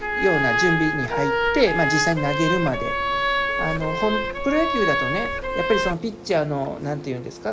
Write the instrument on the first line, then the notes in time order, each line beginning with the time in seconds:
oboe
0.00 G#4
1.09 A#4
1.65 G#4
2.15 C5
2.72 C#5
3.79 C5
4.33 C#5
5.43 C5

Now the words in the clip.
ような準備に入って、まあ、実際に投げるまで。あの本プロ野球だとねやっぱりそのピッチャーの何て言うんですか？